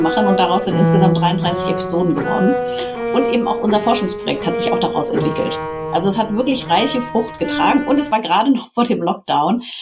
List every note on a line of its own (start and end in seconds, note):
0.00 0.71 B3
0.71 1.45 E3
1.45 2.19 F#3
2.22 2.95 B3
2.95 3.69 A#3
3.71 4.41 G#3
4.41 5.15 A#3
5.18 6.66 D#3
6.66 7.39 D#4
7.39 8.11 D4